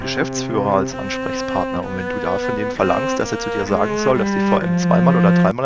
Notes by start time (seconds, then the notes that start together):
0.00 C3
0.92 C4
1.83 B3
2.79 C4
3.21 A#3
3.68 G#3
4.15 G3
4.62 F3